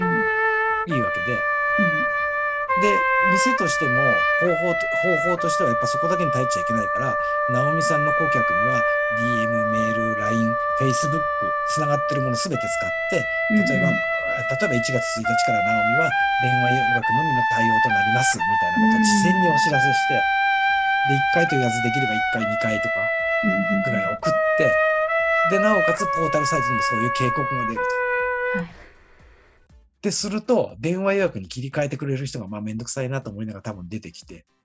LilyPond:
\new Staff \with { instrumentName = "trumpet" } { \time 4/4 \tempo 4 = 67 a'4 d''2 c''4 | d''4 e''4 d''2~ | d''1~ | d''2 e''2~ |
e''4 f''4 g''4 a''4 | g''8 a''4. g''2 | fis''4 e''2 dis''4 | e''8 dis''8 cis''2 b'4 | }